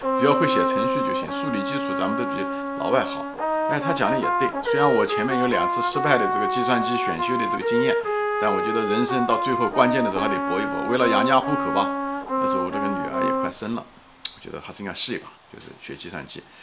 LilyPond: \new Staff \with { instrumentName = "trombone" } { \time 4/4 \tempo 4 = 142 c'2. cis'4~ | cis'1 | dis'4 cis'8 dis'8 f'8. cis'16 ais'4 | gis'8 fis'8 f'4 fis'2~ |
fis'4 f'4 ais'4 gis'4~ | gis'4. fis'8 f'4 dis'4 | cis'2 c'4 cis'4~ | cis'4 c'4 cis'4 c'4 | }